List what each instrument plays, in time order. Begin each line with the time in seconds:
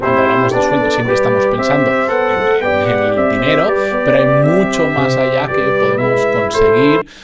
0.00 tuba C4, trombone E4, horn G4, trumpet C5
0.50 tuba B3, trombone D4, trumpet D5
0.79 horn A4
1.04 tuba G3, trombone G4, horn B4
1.55 tuba C4, horn C5, trumpet E5
2.07 tuba B3, trombone A4, trumpet F#5
2.37 tuba A3
2.60 tuba B3, trombone G4, horn D5, trumpet G5
2.86 trumpet F#5
3.16 tuba C4, trumpet E5
3.38 horn C5
3.65 tuba G3, horn B4, trumpet D5
3.90 tuba B3, horn D5
4.42 tuba C4, trumpet E5
4.70 horn C5
4.79 horn B4
4.95 tuba C3, horn C5
5.47 tuba G3, horn B4, trumpet D5
5.97 tuba G#3, trombone E4, trumpet E5
6.53 tuba A3, horn A4, trumpet C5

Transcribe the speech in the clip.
cuando hablamos de sueldo siempre estamos pensando en, el dinero, pero hay mucho más allá que podemos conseguir